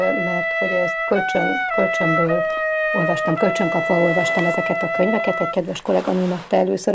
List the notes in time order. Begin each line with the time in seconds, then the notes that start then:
0.00 E5
1.15 F#5
1.70 E5
2.27 D#5
3.36 E5